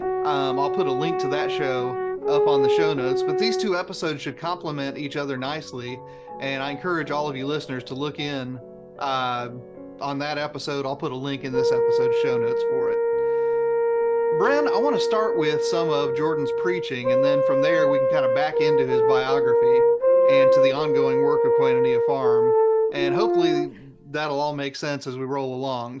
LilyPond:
\new Staff \with { instrumentName = "horn" } { \time 4/4 \tempo 4 = 81 fis'2. gis'4 | fis'4 b'2.~ | b'1~ | b'2.~ b'8 ais'8~ |
ais'1~ | ais'2. c''4~ | c''4 ais'8 a'8 ais'4 c''4 | ais'2 a'4 f'4 | }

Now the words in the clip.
Um, I'll put a link to that show up on the show notes. But these two episodes should complement each other nicely, and I encourage all of you listeners to look in uh, on that episode. I'll put a link in this episode's show notes for it. Bren, I want to start with some of Jordan's preaching, and then from there we can kind of back into his biography and to the ongoing work of Koinonia Farm. And hopefully that'll all make sense as we roll along.